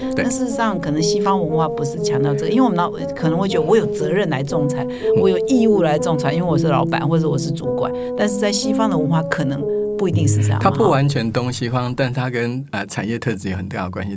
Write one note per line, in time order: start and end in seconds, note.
0.00 0.49 C4
0.49 0.96 C#4
0.96 1.46 G#3
1.48 1.96 A#3
1.96 2.96 G#3
2.98 3.18 C#4
3.18 3.43 B3
3.49 3.73 A#3
3.73 3.97 G#3
3.97 4.47 F#3
4.49 4.99 B3
5.01 5.50 A3
5.50 5.71 G#3
5.71 5.96 E3
5.97 6.47 B3
6.47 7.60 E3
7.62 8.62 B3
8.62 9.09 C4
9.09 9.59 C#4
9.59 10.09 G#3
10.11 10.61 G#2
10.64 11.14 C#3